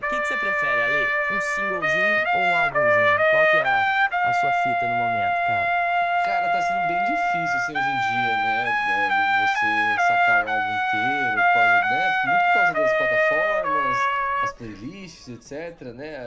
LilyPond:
\new Staff \with { instrumentName = "trumpet" } { \time 4/4 \tempo 4 = 132 d''1 | dis''4 f''4 d''4 dis''4 | g''4 f''2.~ | f''1~ |
f''4 g''2 gis''4 | g''4 gis''4 f''4 fis''4~ | fis''4 f''4 fis''4 f''4 | dis''2 cis''2 | }